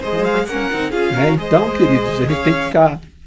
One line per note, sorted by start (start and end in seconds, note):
0.00 0.47 G#3
0.00 0.49 G#4
0.00 0.45 C5
0.00 0.24 D#5
0.24 0.46 F5
0.46 0.70 A#3
0.46 0.72 C#4
0.46 0.90 A#4
0.46 0.91 F#5
0.72 0.92 C4
0.72 0.91 D#4
0.90 1.37 C#4
0.90 1.14 F4
0.90 1.13 G#4
0.90 1.36 F5
1.15 1.37 F#4
1.15 1.37 A#4
1.37 2.29 G#3
1.37 2.73 G#4
1.37 2.27 C5
1.37 2.29 D#5
2.27 2.73 C#4
2.27 2.72 C#5
2.27 2.73 F5